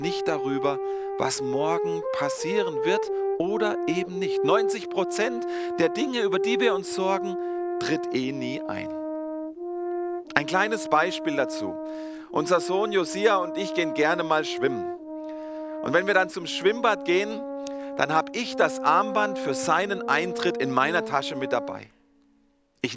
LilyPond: \new Staff \with { instrumentName = "horn" } { \time 4/4 \tempo 4 = 88 g'2 gis'4 c''8 ais'8 | a'8 g'8 f'4 g'4 f'4~ | f'4 g'4 f'2 | dis'2 f'4 dis'4~ |
dis'2 f'4 dis'4~ | dis'4 f'4 dis'2 | cis'2. c'4~ | c'4 ais4. a8 cis'4 | }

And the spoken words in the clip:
nicht darüber, was morgen passieren wird oder eben nicht. 90 Prozent der Dinge, über die wir uns sorgen, tritt eh nie ein. Ein kleines Beispiel dazu. Unser Sohn Josia und ich gehen gerne mal schwimmen. Und wenn wir dann zum Schwimmbad gehen, dann habe ich das Armband für seinen Eintritt in meiner Tasche mit dabei. Ich